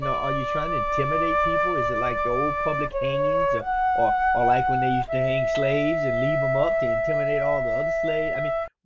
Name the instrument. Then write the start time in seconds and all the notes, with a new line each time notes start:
flute
0.00 D5
2.91 C#5
3.60 F#5
5.07 E5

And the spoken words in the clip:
know are you trying to intimidate people? Is it like the old public hangings or or, or like when they used to hang slaves and leave them up to intimidate all the other slaves? I mean